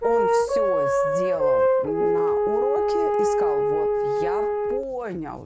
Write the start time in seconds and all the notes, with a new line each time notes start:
0.01 A#4
0.48 C#5
1.38 C5
1.85 G#4